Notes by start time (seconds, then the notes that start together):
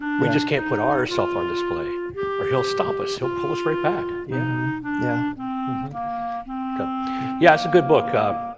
0.00 D4
0.54 D#4
1.07 F4
2.14 G4
3.19 F4
4.29 D#4
4.81 D4
5.35 C4
5.91 A#3
6.45 C4
7.49 A#3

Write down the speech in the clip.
We just can't put ourself on display or he'll stop us. He'll pull us right back. yeah. Mm-hmm. Yeah. So, yeah, it's a good book. Uh,